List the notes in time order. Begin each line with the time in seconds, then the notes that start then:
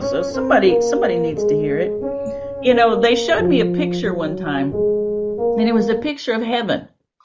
0.01 C#4
0.33 C4
0.67 A#3
1.36 G#3
2.01 C#4
2.68 A#3
3.38 F3
4.04 F#3
4.72 G#3
5.37 A#3